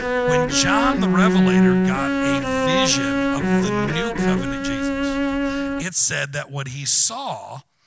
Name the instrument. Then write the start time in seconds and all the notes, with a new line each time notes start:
cello
0.00 B3
0.50 C#4
0.96 F#3
1.95 C#4
2.42 C4
2.90 C#4
3.41 F#3
3.63 G#3
3.91 A#3
4.17 F#3
4.37 C#4